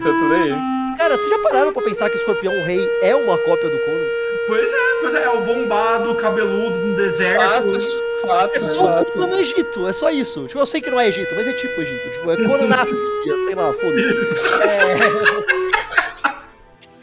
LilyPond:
\new Staff \with { instrumentName = "clarinet" } { \time 4/4 \tempo 4 = 122 e'4 c'4 gis'4 g'8 gis'8 | ais'4 c''8 ais'2~ ais'8~ | ais'1~ | ais'1~ |
ais'1~ | ais'2 b'2~ | b'4 ais'4 gis'4 fis'8 gis'8 | ais'2 gis'4. fis'8 | }